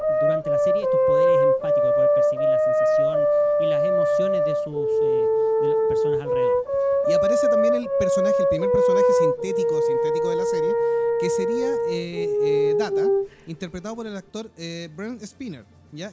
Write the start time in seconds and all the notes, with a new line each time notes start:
0.00 D#5
0.44 D5
0.81 C5
1.60 D5
2.36 D#5
3.12 D5
4.72 A4
6.24 B4
6.65 C#5
7.04 D5
7.82 C#5
8.58 B4
9.38 A#4
12.13 G#4
12.88 G4